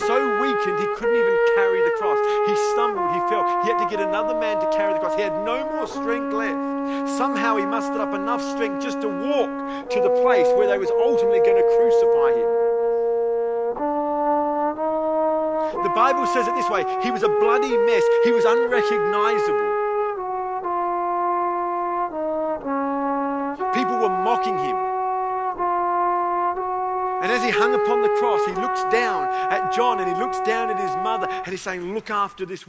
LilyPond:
\new Staff \with { instrumentName = "trombone" } { \time 4/4 \tempo 4 = 61 gis'4 ais'4 gis'4 f'4 | dis'2 cis'2~ | cis'2 b4 ais4~ | ais2 d'4 dis'4 |
f'4 fis'8 gis'8 ais'4 gis'4~ | gis'8 fis'8 f'4. dis'8 cis'4 | fis'2 f'4 fis'4 | gis'4 fis'2. | }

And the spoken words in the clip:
so weakened he couldn't even carry the cross. He stumbled, he fell. He had to get another man to carry the cross. He had no more strength left. Somehow he mustered up enough strength just to walk to the place where they was ultimately going to crucify him. The Bible says it this way He was a bloody mess, he was unrecognizable. People were mocking him. And as he hung upon the cross, he looks down at John and he looks down at his mother and he's saying, Look after this